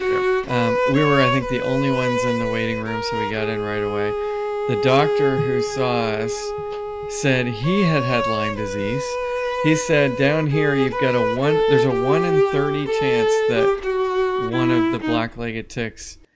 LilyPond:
\new Staff \with { instrumentName = "violin" } { \time 4/4 \tempo 4 = 126 fis'4 b'4 cis''4 b'4~ | b'2 ais'4 gis'4~ | gis'1~ | gis'1 |
cis''2 b'2~ | b'2 gis'4 b'4 | a'4 g'2 a'4~ | a'8 g'8 fis'4. e'4 dis'8 | }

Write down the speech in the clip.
Yep. Um, we were, I think, the only ones in the waiting room, so we got in right away. The doctor who saw us said he had had Lyme disease. He said down here you've got a one. There's a one in thirty chance that one of the black-legged ticks